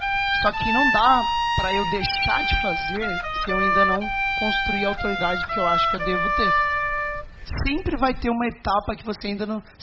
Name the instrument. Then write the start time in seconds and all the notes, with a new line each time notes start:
oboe
0.00 G5
0.52 A5
1.02 A#5
1.99 G5
3.01 F5
3.22 D#5
3.48 D5
4.00 G5
4.97 F5
5.48 E5
5.98 D5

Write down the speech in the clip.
Só que não dá para eu deixar de fazer se eu ainda não construir a autoridade que eu acho que eu devo ter. Sempre vai ter uma etapa que você ainda não.